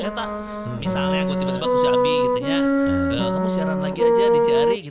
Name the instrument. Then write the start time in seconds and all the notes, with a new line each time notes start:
bassoon
0.00 G#3
0.84 F#3
1.60 B3
2.39 C#4
3.17 F#3
3.97 A#3